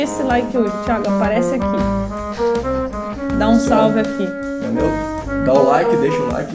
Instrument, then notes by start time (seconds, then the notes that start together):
bassoon
0.02 G#2
0.53 G#3
1.06 G3
1.33 F3
1.58 G3
2.08 G#3
2.37 A#3
2.62 C4
2.91 G#3
3.15 C#4
4.73 D#4
5.25 C#4
5.52 B3
5.81 A#3
6.06 B3